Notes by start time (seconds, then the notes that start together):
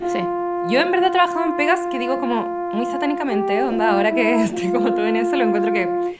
0.01 F4
3.28 G4
3.70 F4
4.08 E4
4.52 F4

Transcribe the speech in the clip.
Sí. Yo en verdad he trabajado en pegas que digo como muy satánicamente, onda, ahora que estoy como todo en eso, lo encuentro que